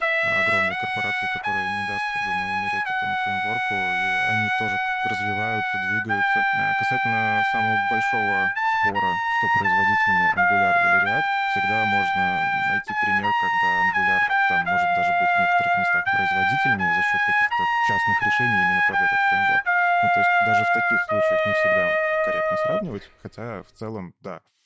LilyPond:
\new Staff \with { instrumentName = "trumpet" } { \time 4/4 \tempo 4 = 84 e''4 fis''4 gis''2 | fis''1~ | fis''8 g''2.~ g''8 | a''8 ais''4 a''4 f''4 g''8~ |
g''2 gis''8 ais''4 gis''8 | g''8 f''2 g''4 gis''8~ | gis''8 ais''4 gis''4 g''4 f''8~ | f''4. dis''2~ dis''8 | }